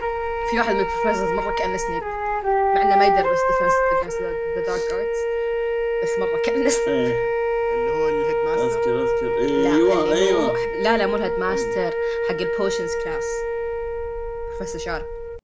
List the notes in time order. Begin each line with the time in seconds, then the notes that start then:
0.00 A#4
2.00 G#4
2.43 G4
3.23 C5
4.06 A#4